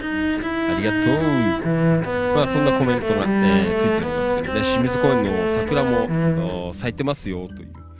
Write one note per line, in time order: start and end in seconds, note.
0.00 0.41 D#4
0.41 0.82 E4
0.82 1.20 D#4
1.20 1.61 E4
1.63 2.04 E3
2.04 2.43 B3
2.43 2.84 C4
2.84 3.01 B3
3.01 3.21 A3
3.24 3.64 G3
3.64 4.02 A3
4.02 4.43 B3
4.46 4.85 C4
4.85 5.25 B3
5.27 5.67 A3
5.67 6.08 B3
6.08 6.48 E3